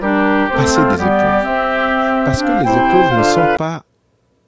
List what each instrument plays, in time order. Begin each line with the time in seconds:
0.00 bassoon G3, clarinet D4, oboe G4, flute A#4
0.49 bassoon A3, clarinet C4, flute C5
0.74 oboe F4
0.96 bassoon G3, clarinet B3, oboe G4, flute D5
1.42 clarinet C4, bassoon C4, flute E5
2.35 clarinet D4
2.42 flute F5
2.62 bassoon C3, clarinet E4, oboe C5, flute G5
3.10 bassoon D3, clarinet F4, flute F5
3.35 oboe B4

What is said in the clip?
passer des épreuves. Parce que les épreuves ne sont pas